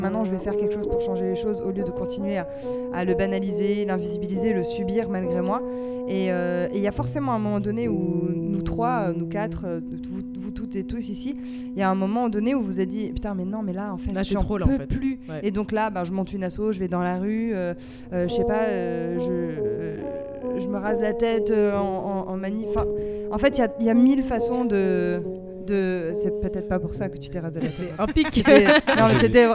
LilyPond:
\new Staff \with { instrumentName = "tuba" } { \time 4/4 \tempo 4 = 69 fis8 gis8 ais4 b8 cis'8 b8 ais8 | gis4 ais4 b2 | b,4 e2 b4~ | b1~ |
b1~ | b4 ais4 b8 gis8 cis'8 b8 | ais8 gis8 fis4 gis4 cis'8 c'8 | ais8 gis8 fis4 gis4 cis4 | }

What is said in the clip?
maintenant je vais faire quelque chose pour changer les choses au lieu de continuer à, à le banaliser, l'invisibiliser, le subir malgré moi. Et euh, et il y a forcément un moment donné où nous trois, euh, nous quatre, euh, vous, vous toutes et tous ici, il y a un moment donné où vous vous êtes dit putain mais non mais là en fait Là, j'en trop, là, en peux fait. plus. Ouais. Et donc là, ben, je monte une asso, je vais dans la rue, euh, euh, je sais pas, euh, je, euh, je me rase la tête euh, en, en, en manif. Enfin, en fait, il y a, il y a mille façons de. de... C'est peut-être pas pour ça que tu t'es rasé la tête. Un pic. C'était- non, mais c'était.